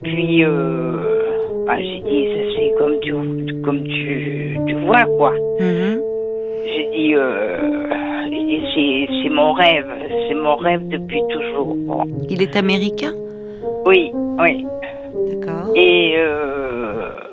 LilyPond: \new Staff \with { instrumentName = "tuba" } { \time 4/4 \tempo 4 = 119 e2 a4 gis8 fis8 | gis4 a4 d2~ | d4 d'4 a2~ | a2. d'4~ |
d'8 dis'8 cis'4 c'4 cis'4 | ais4 f4 ais4 dis4 | cis4 gis2 ais4 | c'4 cis'4 g4 a4 | }